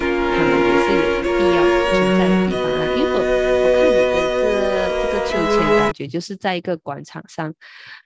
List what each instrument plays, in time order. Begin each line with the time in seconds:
0.00 cello A#3, viola C#4, violin F4 A#4
0.32 cello C4
0.61 cello C#4
1.22 cello A#3, viola F4, violin A#4 C#5
1.87 cello F#3, viola F#4
2.50 cello B3, violin B4 D#5
4.70 cello A#3
5.29 cello G#3, viola G#4, violin E5